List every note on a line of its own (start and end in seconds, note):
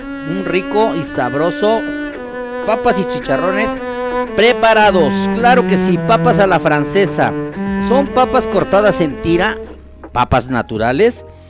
0.00 1.07 C#4
1.07 2.14 D4
2.15 3.22 B3
3.24 3.77 C4
3.77 4.28 B3
4.28 4.81 A3
4.85 5.39 G3
5.41 5.94 F#3
5.94 6.45 E3
6.45 7.52 D3
7.55 8.06 G3
8.06 8.60 A3
8.62 9.10 C4
9.10 9.64 A3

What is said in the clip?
un rico y sabroso papas y chicharrones preparados. Claro que sí, papas a la francesa. Son papas cortadas en tira, papas naturales